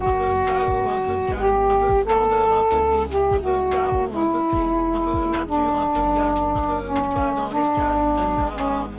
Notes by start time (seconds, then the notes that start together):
0.00 F#4
1.38 G4
2.04 A4
3.09 G4
3.40 F#4
4.10 E4
5.45 D4
6.82 C#4
7.49 D4
8.53 C#4